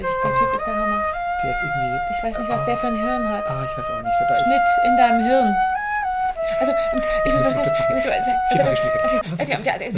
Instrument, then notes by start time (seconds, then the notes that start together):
flute
0.02 C5
0.58 D#5
1.12 F5
2.31 D#5
4.03 F5
5.18 F#5
5.74 G#5
6.03 F#5
6.35 E5
6.93 D#5
7.48 E5
8.08 F#5
8.65 D#5